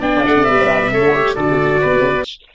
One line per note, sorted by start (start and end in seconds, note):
0.00 0.23 B3
0.00 0.47 D4
0.00 0.90 D5
0.00 0.24 G5
0.26 0.49 A3
0.26 0.44 F#5
0.44 0.91 G3
0.44 0.91 B4
0.44 1.34 E5
0.91 1.36 A3
0.91 1.13 A4
0.91 1.35 C#5
1.14 1.36 G4
1.35 1.82 D3
1.35 2.24 F#4
1.35 1.80 A4
1.35 2.24 D5
1.80 2.24 B3
1.80 2.24 B4